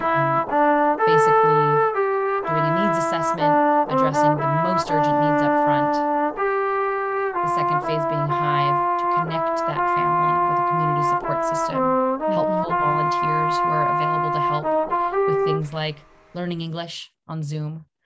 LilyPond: \new Staff \with { instrumentName = "trombone" } { \time 4/4 \tempo 4 = 123 e'4 d'4 a'2 | g'4 e'2 d'4 | c'8 d'8 e'4 d'2~ | d'4 g'2 f'4 |
e'4 f'2 e'4 | f'2. e'4 | c'4 dis'4 f'2~ | f'2 dis'8 f'8 g'4 | }